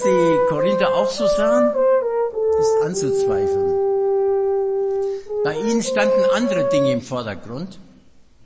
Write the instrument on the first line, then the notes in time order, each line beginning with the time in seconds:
horn
0.00 B4
0.56 C5
1.17 D5
1.74 C5
2.02 A#4
2.33 A4
2.92 G4
5.26 G#4
5.52 A#4
5.84 C5
6.40 C#5